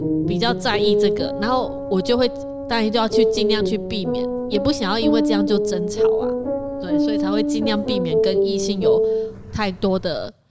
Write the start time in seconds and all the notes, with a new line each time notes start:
0.00 D#3
0.23 F3
0.46 F#3
0.72 G#3
1.18 C#4
3.11 A3
3.34 G#3
3.59 F#3
4.04 B3
4.51 C#4
5.01 D4
5.47 G#3
5.96 A3
6.20 B3
6.44 C#4
6.88 D4
7.61 C#4
7.86 B3
8.10 A3
8.32 G3
8.81 A3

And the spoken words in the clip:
比较在意这个，然后我就会当然就要去尽量去避免，也不想要因为这样就争吵啊。对，所以才会尽量避免跟异性有太多的